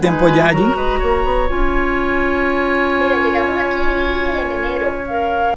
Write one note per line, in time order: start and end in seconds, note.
0.00 0.49 G#3
0.00 0.25 D#4
0.00 0.50 B4
0.00 0.49 G#5
0.25 0.50 F4
0.49 0.75 F#3
0.49 1.48 F#4
0.49 0.76 A#4
0.49 1.47 A#5
0.75 1.00 G#3
0.75 0.99 B4
0.99 1.23 A#3
0.99 5.54 C#5
1.23 1.48 B3
1.48 5.54 C#4
1.48 5.04 F4
1.48 5.06 G#5
5.07 5.54 A#4
5.07 5.54 F5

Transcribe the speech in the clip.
tiempo ya allí? Mira, llegamos aquí en enero.